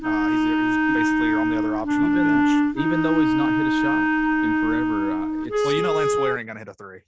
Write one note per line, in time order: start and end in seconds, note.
0.00 1.82 D#4
1.83 2.74 D4
2.74 5.46 D#4
5.48 6.36 G#4